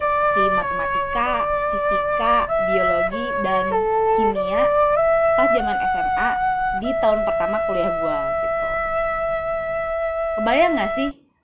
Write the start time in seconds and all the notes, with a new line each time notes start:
0.00 D5
0.61 C#5
1.25 D5
2.47 E5
3.10 C#5
3.71 A4
4.34 D5
4.96 E5
5.57 F#5
6.82 E5